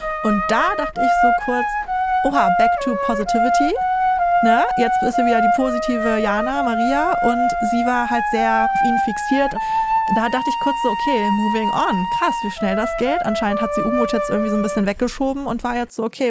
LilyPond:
\new Staff \with { instrumentName = "flute" } { \time 4/4 \tempo 4 = 129 dis''2 f''4 gis''4 | fis''4 f''4 cis''4 f''4 | fis''4 f''4 fis''4 f''4 | dis''2 f''2~ |
f''4 gis''4 g''4. gis''8~ | gis''8 a''4. ais''2~ | ais''2. e''4 | f''8 e''8 d''2. | }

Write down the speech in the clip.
Und da dachte ich so kurz, oha, back to positivity. Ne? Jetzt ist sie wieder die positive Jana, Maria, und sie war halt sehr auf ihn fixiert. Da dachte ich kurz so, okay, moving on. Krass, wie schnell das geht. Anscheinend hat sie Umut jetzt irgendwie so ein bisschen weggeschoben und war jetzt so, okay,